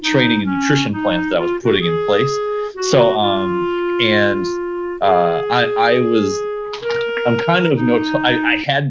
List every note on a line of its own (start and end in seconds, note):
0.00 0.43 D#4
0.43 0.88 C#4
0.90 1.36 D#4
1.36 1.59 F4
1.62 1.79 F#4
1.79 2.70 G#4
2.74 3.19 F#4
3.19 5.00 F4
5.00 6.81 G#4
6.81 7.72 A#4
7.74 8.64 D#4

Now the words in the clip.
training and nutrition plans that I was putting in place. So, um, and uh, I, I was, I'm kind of noto- I, I had